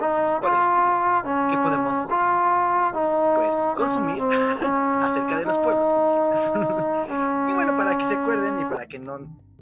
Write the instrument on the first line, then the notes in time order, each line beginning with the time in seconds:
trombone
0.00 D#4
0.42 F4
1.24 C#4
2.10 F4
2.94 D#4
3.77 C#4
4.17 C4
4.61 C#4
5.43 D#4
7.08 C#4